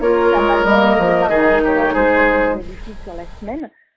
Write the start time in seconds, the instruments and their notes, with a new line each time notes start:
0.00 bassoon A#3, clarinet F4, oboe A#4, flute C#5
0.36 bassoon G#3
0.63 bassoon G3, clarinet A#3, flute D#5
0.98 bassoon F3
1.28 bassoon D#3, clarinet D#4, oboe G#4
1.64 oboe G4, flute C#5
1.93 bassoon G#3, oboe G#4, flute C5